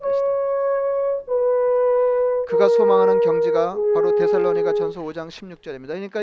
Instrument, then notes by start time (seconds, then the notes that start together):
horn
0.00 C#5
1.27 B4
2.50 A#4
3.72 G#4